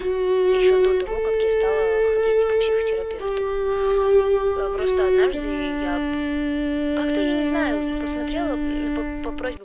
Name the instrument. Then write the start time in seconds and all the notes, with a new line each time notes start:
viola
0.00 F#4
1.06 A4
3.20 G4
4.78 F#4
5.31 D4